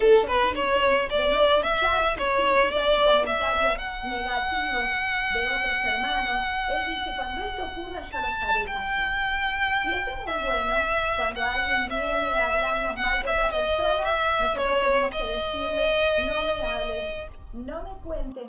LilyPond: \new Staff \with { instrumentName = "violin" } { \time 4/4 \tempo 4 = 111 a'8 b'8 cis''4 d''4 e''4 | cis''4 d''4 e''4 fis''4~ | fis''1~ | fis''2. a''4 |
g''2. e''4~ | e''4 fis''4 e''2 | fis''8 e''8 dis''4 e''4 cis''4 | dis''1 | }